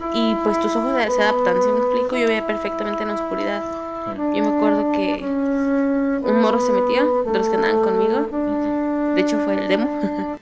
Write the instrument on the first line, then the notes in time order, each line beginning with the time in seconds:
bassoon
0.00 E4
1.05 B3
2.11 E4
4.16 D4
5.19 C#4
6.21 B3
7.24 A3
8.30 D4